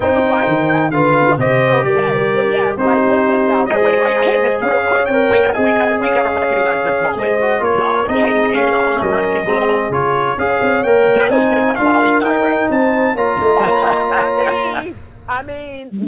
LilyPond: <<
  \new Staff \with { instrumentName = "trumpet" } { \time 4/4 \tempo 4 = 130 g''2 f''4 dis''4 | d''2 c''2 | dis''2 f''4 g''4 | gis''4 f''2~ f''8 dis''8~ |
dis''8 cis''4 dis''4 f''4 dis''8~ | dis''4. cis''4 f''4 g''8~ | g''8 gis''4 f''4 g''4 a''8~ | a''8 ais''2.~ ais''8 | }
  \new Staff \with { instrumentName = "horn" } { \time 4/4 c''2 b'4 c''4 | ais'2 g'2 | c''2 cis''2 | dis''4 cis''2~ cis''8 c''8~ |
c''8 ais'4 gis'2 ais'8~ | ais'8 gis'2 cis''4.~ | cis''8 c''4 ais'2 c''8~ | c''8 cis''8 dis''8 cis''8 dis''8 cis''4. | }
  \new Staff \with { instrumentName = "trombone" } { \time 4/4 dis'2 f'4 g'4~ | g'2 dis'2 | gis'2. ais'4 | gis'1 |
fis'8 f'4 dis'4 cis'4.~ | cis'8 c'4 f'4 gis'4 ais'8~ | ais'8 dis'4 f'4 dis'4.~ | dis'8 f'2.~ f'8 | }
  \new Staff \with { instrumentName = "tuba" } { \time 4/4 c'4 dis4 d4 c4 | g2 c'2 | gis2 cis'4 c'8 ais8 | c'4 cis'2~ cis'8 gis8~ |
gis8 ais4 c'4 cis'4 fis8~ | fis8 gis4 cis4 cis'8 c'8 ais8~ | ais8 c'4 d'4 dis'4 c'8~ | c'8 ais8 a8 ais2~ ais8 | }
>>